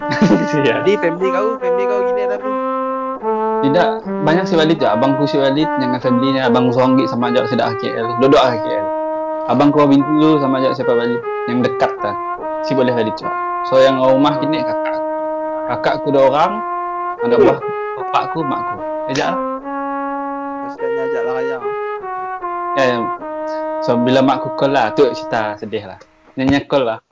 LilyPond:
\new Staff \with { instrumentName = "trombone" } { \time 4/4 \tempo 4 = 75 d'4. c'8 b4 c'4 | a4 g4 dis'4 d'8 c'8 | ais8 c'8 gis'8 g'8 f'8 dis'4.~ | dis'8 f'4 ais'8 gis'8 g'8 f'8 dis'8~ |
dis'8 f'4 dis'2~ dis'8~ | dis'8 f'4 ais'8 gis'8 fis'8 f'8 dis'8 | c'8 cis'4. ais'4 gis'8 fis'8 | f'4 dis'2. | }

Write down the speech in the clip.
Jadi family kau, family kau gini dah mi. Tidak banyak si Walid je. Abangku si Walid dengan family-nya abang seorang gig sama ajak sedak KL. Duduk ke KL. Abang kau bintu dulu sama ajak siapa Walid yang dekat ta. Si boleh Walid juga. So yang rumah kini kakak. Kakakku dua orang. Ada buah bapakku, makku. Ejak lah. Maksudnya ajak lah raya. Ya, ya. So bila makku call lah, tu cerita sedih lah. Nyanyi call lah.